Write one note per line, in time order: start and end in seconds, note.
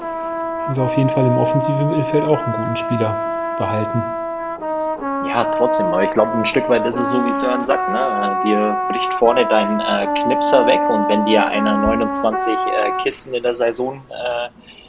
0.00 0.77 E4
0.77 2.30 D#4
2.32 4.60 E4
4.60 4.98 D#4
5.00 5.38 C#4
5.39 6.15 D#4
6.15 6.53 E4
6.53 6.92 D#4
6.94 7.68 C#4
7.68 9.22 F#4
9.24 10.01 E4
10.01 11.51 D4
11.51 12.28 C#4
12.31 13.08 F#4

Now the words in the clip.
Haben sie auf jeden Fall im offensiven Mittelfeld auch einen guten Spieler behalten. Ja, trotzdem, aber ich glaube, ein Stück weit ist es so, wie Sören sagt, ne? Dir bricht vorne dein äh, Knipser weg und wenn dir einer 29 äh, Kisten in der Saison äh,